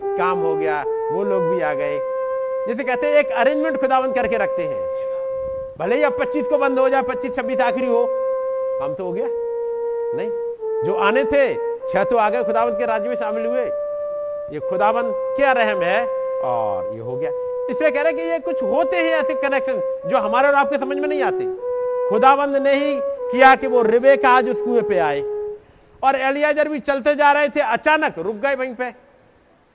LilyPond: \new Staff \with { instrumentName = "horn" } { \time 4/4 \tempo 4 = 75 g'4 a'8 b'8 c''4. b'8 | c''2.~ c''16 b'8.~ | b'4~ b'16 c''2 ais'8.~ | ais'4~ ais'16 a'4 ais'8 c''8 d''8.~ |
d''2~ d''16 c''4.~ c''16~ | c''4~ c''16 b'4.~ b'16 c''4~ | c''4 cis''4 fis'4 b'4 | cis''4 b'8 a'8 gis'2 | }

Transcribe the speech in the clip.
काम हो गया, वो लोग भी आ गए। जैसे कहते हैं एक अरेंजमेंट खुदाबंद करके रखते हैं। भले ही अब पच्चीस को बंद हो जाए, पच्चीस, छब्बीस आखिरी हो। काम तो हो गया। नहीं, जो आने थे, छह तो आ गए खुदाबंद के राज्य में शामिल हुए। ये खुदाबंद क्या रहम है? और ये हो गया। इसलिए कह रहे कि ये कुछ होते हैं ऐसे कनेक्शन जो हमारे और आपके समझ में नहीं आते। खुदाबंद ने ही किया कि वो रिबे का आज उस कुएँ पे आए। और एलियाजर भी चलते जा रहे थे, अचानक रुक गए वहीं पे।